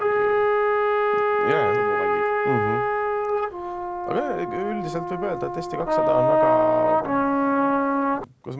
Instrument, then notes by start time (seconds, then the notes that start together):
trombone
0.00 G#4
3.50 F4
5.86 D#4
7.04 C#4